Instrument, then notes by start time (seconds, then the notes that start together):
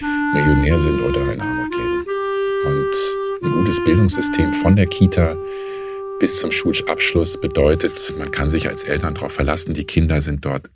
clarinet
0.01 D4
0.68 F4
1.37 D#4
1.69 F4
2.05 G4
3.40 F4
4.09 D4
4.76 G4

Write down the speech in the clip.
Millionär sind oder in Armut leben. Und ein gutes Bildungssystem von der Kita bis zum Schulabschluss bedeutet, man kann sich als Eltern darauf verlassen, die Kinder sind dort